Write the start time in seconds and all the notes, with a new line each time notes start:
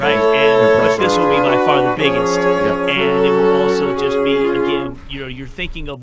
0.00 A3 E4 A4 C#5
0.97 D4 F4 G#4 B4
1.47 F#4
1.96 F3 C#4 G#4 C#5
2.94 F#3 F#4 A4
3.94 C#3 G#4
4.42 F4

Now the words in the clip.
right he's and but this each will be one. by far the biggest Yeah. and it will also just be again you know you're thinking of